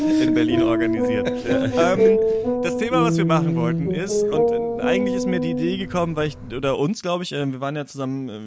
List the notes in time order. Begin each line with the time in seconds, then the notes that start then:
0.00 D#4
0.51 E4
0.96 B3
1.47 C4
1.71 B3
1.96 A3
2.43 B3
2.91 E3
3.84 F#3
4.08 G#3
4.33 A#3
4.80 B3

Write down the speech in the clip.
in Berlin organisiert. Ähm, das Thema, was wir machen wollten, ist, und äh, eigentlich ist mir die Idee gekommen, weil ich, oder uns, glaube ich, äh, wir waren ja zusammen,